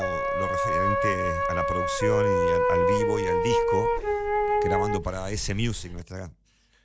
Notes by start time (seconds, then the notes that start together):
0.00 C#5
1.99 B4
2.99 A#4
4.02 G#4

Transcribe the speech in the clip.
lo, referente a la producción y al, vivo y al disco, grabando para S Music, nuestra